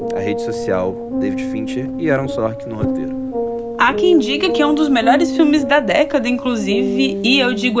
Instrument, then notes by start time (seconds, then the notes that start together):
tuba
0.00 A#3
1.10 C4
2.24 C#4
2.81 C4
3.32 A#3
3.90 G#3
4.45 A#3
5.01 C4
5.58 C#4
6.67 G3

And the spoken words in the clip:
A rede social, David Fincher e Aaron Sorkin no roteiro. Há quem diga que é um dos melhores filmes da década, inclusive, e eu digo